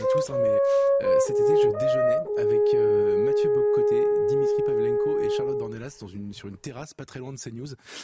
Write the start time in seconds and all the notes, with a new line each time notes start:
0.00 C5
0.29 C#5
1.02 C5
1.26 G#4
1.73 D#5
2.25 G#4